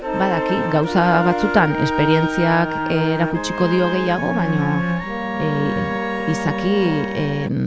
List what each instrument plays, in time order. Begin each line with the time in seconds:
0.00 cello C4, saxophone D#4, oboe A4, clarinet C5
0.83 cello D4, saxophone F4, oboe A#4, clarinet F5
1.65 cello D#4, saxophone D#4, clarinet G5
2.51 cello D#3
3.33 cello G#3, oboe C5, clarinet G#5
4.17 cello F3, saxophone C#4, oboe C#5
4.98 cello G3, saxophone A#3, clarinet A#5